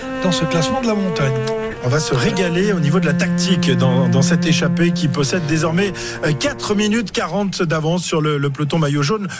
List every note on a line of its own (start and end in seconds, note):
0.00 0.85 C4
0.85 1.72 A3
1.72 2.59 A#3
2.62 5.22 F3
5.22 6.96 A#2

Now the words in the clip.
dans ce classement de la montagne. On va se régaler au niveau de la tactique dans, dans cette échappée qui possède désormais euh, 4 minutes 40 d'avance sur le, le peloton maillot jaune.